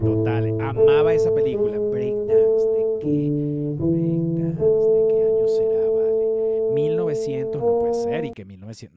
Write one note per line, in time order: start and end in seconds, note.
0.00 0.74 A2
0.76 1.52 A3
1.52 2.27 G#3
2.27 3.02 A3
3.02 3.78 D3
3.79 4.55 E3
4.58 7.59 A3
7.59 8.33 A#3